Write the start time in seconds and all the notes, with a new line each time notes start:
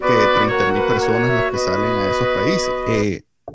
0.00 B3 F#4 B4 D5
0.47 A#3 C#5 F#5
0.75 B4
1.01 C#5
1.27 E5
1.51 B3 B4 D#5